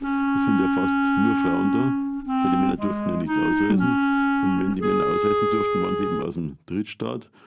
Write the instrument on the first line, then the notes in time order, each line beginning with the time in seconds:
clarinet
0.00 C#4
2.25 C4
2.75 G#3
3.25 D#4
3.75 C#4
4.79 G#4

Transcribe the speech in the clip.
Es sind ja fast nur Frauen da, weil die Männer durften ja nicht ausreisen. Mhm. Und wenn die Männer ausreisen durften, waren sie eben aus dem Drittstaat